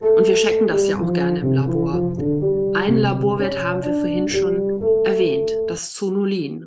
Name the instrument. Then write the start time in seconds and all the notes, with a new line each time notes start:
tuba
0.01 A3
0.71 G3
0.99 F3
1.42 C3
1.67 E3
1.92 F3
2.18 D3
2.40 G3
2.87 C3
3.38 C#4
3.82 D4
4.32 G3
4.81 A3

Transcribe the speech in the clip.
Und wir checken das ja auch gerne im Labor. Einen Laborwert haben wir vorhin schon erwähnt, das Zonulin.